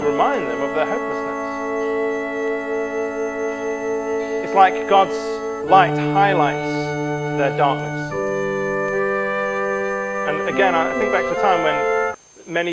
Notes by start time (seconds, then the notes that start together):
0.00 A3 C#4 A4 E5
5.66 D3 D4 F#5
8.10 G3 B4 D5
8.91 G4
10.50 C4 C5 E5
10.94 B3
11.32 A3 A4 F5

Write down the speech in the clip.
remind them of their hopelessness. It's like God's light highlights their darkness. And again, I think back to a time when many